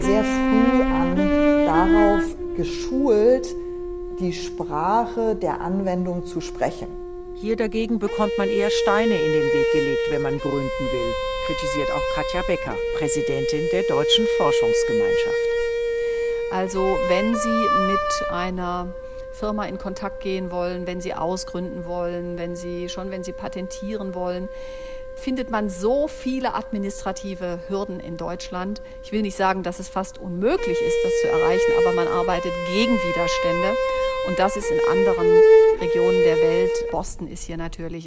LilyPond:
\new Staff \with { instrumentName = "viola" } { \time 4/4 \tempo 4 = 52 c'4 d'8 e'8 f'2~ | f'2. ais'4~ | ais'4 c''2 ais'4~ | ais'2~ ais'8 c''8 d''4 |
c''1~ | c''1~ | c''2~ c''8 ais'4. | c''2 ais'8 a'8 ais'4 | }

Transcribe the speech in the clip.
sehr früh an darauf geschult, die Sprache der Anwendung zu sprechen. Hier dagegen bekommt man eher Steine in den Weg gelegt, wenn man gründen will kritisiert auch Katja Becker, Präsidentin der Deutschen Forschungsgemeinschaft. Also wenn Sie mit einer Firma in Kontakt gehen wollen, wenn Sie ausgründen wollen, wenn Sie schon, wenn Sie patentieren wollen, findet man so viele administrative Hürden in Deutschland. Ich will nicht sagen, dass es fast unmöglich ist, das zu erreichen, aber man arbeitet gegen Widerstände. Und das ist in anderen Regionen der Welt. Boston ist hier natürlich